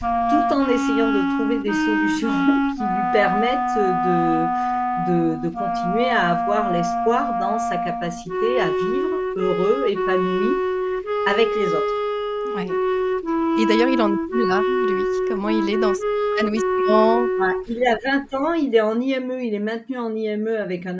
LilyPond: \new Staff \with { instrumentName = "clarinet" } { \time 4/4 \tempo 4 = 109 ais4 cis'2 dis'4 | cis'4 b2.~ | b2 ais2~ | ais2. fis'4~ |
fis'4 gis'4 fis'2 | gis'2. fis'4 | e'2 fis'2 | e'8 fis'8 gis'4 fis'2 | }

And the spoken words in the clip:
tout en essayant de trouver des solutions qui lui permettent de, de, continuer à avoir l'espoir dans sa capacité à vivre heureux, épanoui avec les autres. Ouais. Et d'ailleurs, il en est où là, lui? Comment il est dans il a 20 ans, il est en IME, il est maintenu en IME avec un